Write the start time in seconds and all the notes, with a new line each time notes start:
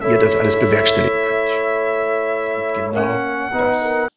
0.00 A3 E4 C#5 E5
2.92 A#3 C#4 F#5
3.51 B3 D#4 B4
3.81 A#4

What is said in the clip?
ihr das alles bewerkstelligen könnt. Und genau das